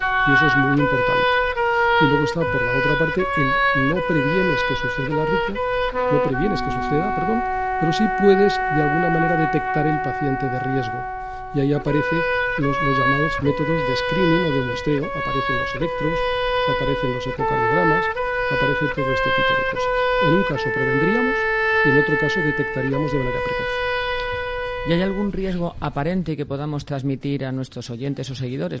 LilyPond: \new Staff \with { instrumentName = "oboe" } { \time 4/4 \tempo 4 = 76 fis'4 b'4 ais'4 b'4 | cis''4 b'4. ais'8 b'8 b8 | fis'1~ | fis'2. b'4 |
cis''4 b'2 cis''4 | b'2 a'4 b'4 | c''4 b'4 a'2~ | a'4 b'2. | }